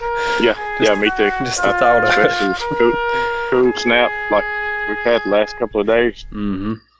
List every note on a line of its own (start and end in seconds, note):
0.00 0.52 A#4
0.55 1.04 G#4
1.04 1.56 F#4
1.56 2.59 F4
2.59 3.63 A#4
3.63 5.70 G#4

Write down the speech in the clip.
Yeah, Just- yeah, me too. Just the Uh, thought of Especially it. cool, cool snap like we've had the last couple of days. hmm